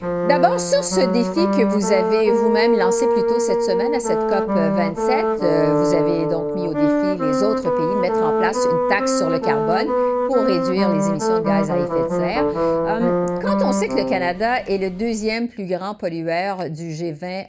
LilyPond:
\new Staff \with { instrumentName = "bassoon" } { \time 4/4 \tempo 4 = 134 f2 fis4 g4 | a4 ais2.~ | ais4 a4 g4 a4 | d2. d'4 |
c'4 b4 a4 b4 | c'4 a4 b4 c'4 | g4 a8 g8 f8 e8 f8 d8 | e4 f4 g4 c4 | }